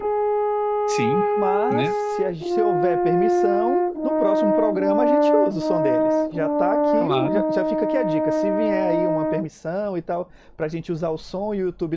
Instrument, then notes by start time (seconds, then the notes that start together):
horn
0.00 G#4
2.40 F4
3.94 D#4
4.73 D4
5.51 D#4
6.33 D4
7.08 D#4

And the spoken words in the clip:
Sim. Mas né? se, a, se houver permissão, no próximo programa a gente usa o som deles. Já tá aqui, claro. já, já, fica aqui a dica. Se vier aí uma permissão e tal, pra gente usar o som e o YouTube